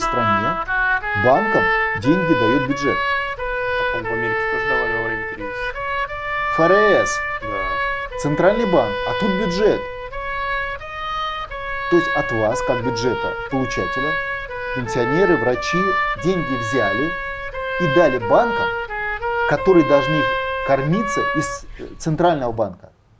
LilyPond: \new Staff \with { instrumentName = "oboe" } { \time 4/4 \tempo 4 = 89 e'4 fis'8 gis'8 a'4 b'4 | cis''4 b'4 a'2 | b'8 cis''8 d''2 cis''4 | b'2. cis''4 |
dis''4 cis''4. b'8 ais'4 | cis''4. b'8 a'4 d''4 | cis''2 c''4 ais'4 | gis'8 ais'8 c''2 cis''4 | }